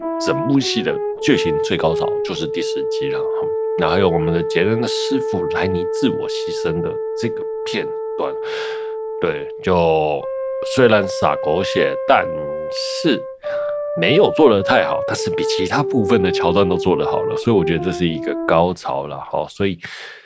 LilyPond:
\new Staff \with { instrumentName = "horn" } { \time 4/4 \tempo 4 = 103 e'4 fis'8 gis'8 a'4 gis'4 | a'1~ | a'1~ | a'1~ |
a'4. c''2~ c''8~ | c''2. d''4~ | d''4 cis''4 a'4 g'4~ | g'4 a'4 g'8 f'8 e'4 | }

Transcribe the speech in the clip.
整部戏的剧情最高潮就是第十集了哈。那还有我们的杰伦的师傅莱尼自我牺牲的这个片段，对，就虽然洒狗血，但是没有做得太好，但是比其他部分的桥段都做得好了，所以我觉得这是一个高潮了哈。所以